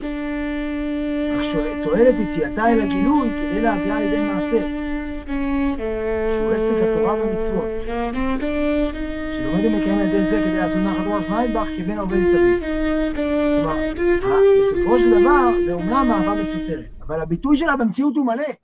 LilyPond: \new Staff \with { instrumentName = "viola" } { \time 4/4 \tempo 4 = 114 d'1~ | d'4 cis'4 d'2~ | d'2 cis'4 a4~ | a2. ais8 c'8 |
d'4 dis'2.~ | dis'2. f'4 | dis'4 d'4 dis'8 f'8 g'4 | f'2 dis'2 | }